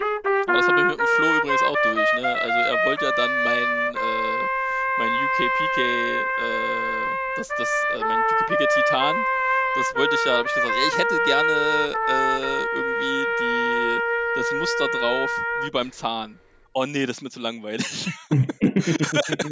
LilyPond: \new Staff \with { instrumentName = "trumpet" } { \time 4/4 \tempo 4 = 122 gis'8 g'8 f'4 ais'4 c''8 d''8 | dis''8 f''16 e''16 f''8 dis''8 d''2 | c''1~ | c''2.~ c''16 d''8.~ |
d''16 a'4 d''4 c''4.~ c''16~ | c''16 ais'4 d''8 c''8 ais'4.~ ais'16~ | ais'16 a'4 ais'2~ ais'8.~ | ais'1 | }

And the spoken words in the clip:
Aber das habe ich mit dem Flo übrigens auch durch, ne? Also er wollte ja dann mein, äh, mein UKPK, äh, das, das, äh, mein UKPK Titan, das wollte ich ja, habe ich gesagt, ja, ich hätte gerne äh, irgendwie die, das Muster drauf wie beim Zahn. Oh nee, das ist mir zu langweilig.